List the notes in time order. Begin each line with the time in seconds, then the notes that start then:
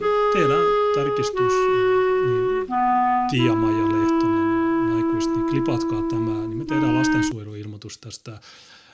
0.00 G#4
1.33 F#4
2.67 B3
3.34 E4
6.67 D#4